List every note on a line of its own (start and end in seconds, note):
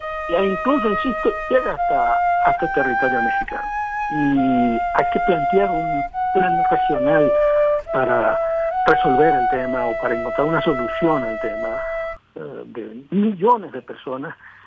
0.00 1.74 D#5
1.76 2.57 F5
2.57 3.44 G5
3.47 4.34 G#5
4.35 6.09 F5
6.10 6.94 F#5
6.94 7.81 D5
7.85 8.70 E5
8.70 9.55 F#5
9.55 12.16 E5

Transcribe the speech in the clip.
e incluso, insisto, llega hasta, hasta el territorio mexicano. Y hay que plantear un plan regional para resolver el tema o para encontrar una solución al tema eh, de millones de personas